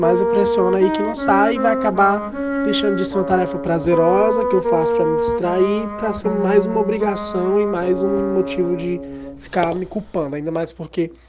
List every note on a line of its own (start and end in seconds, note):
0.00 0.78 A#3
0.79 1.16 D#4
1.16 1.54 C#4
1.54 1.93 C4
1.93 2.31 G#3
2.31 3.09 C#4
3.10 3.88 C#3
3.89 4.63 B3
4.63 5.40 A#3
5.42 6.20 G#3
6.23 6.98 F#3
6.98 7.76 G#3
7.79 9.35 C#3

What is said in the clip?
mais eu pressiono aí que não sai, vai acabar deixando de ser uma tarefa prazerosa que eu faço para me distrair, para ser mais uma obrigação e mais um motivo de ficar me culpando, ainda mais porque